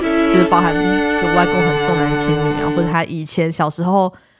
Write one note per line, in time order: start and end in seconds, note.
0.00 0.49 C#4
0.00 0.49 E4
0.00 2.93 A4
0.00 0.50 E5
0.49 1.47 D4
0.49 2.93 D4
0.49 2.93 F#5
1.47 2.93 D3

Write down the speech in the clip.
就是包含就外公很重男轻女啊，或者他以前小时候